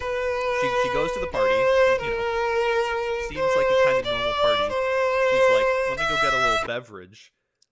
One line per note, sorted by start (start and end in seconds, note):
0.00 1.31 B4
1.33 1.98 C5
1.98 3.32 A#4
3.35 4.02 C5
4.04 4.69 D5
4.69 5.97 C5
5.97 6.64 E5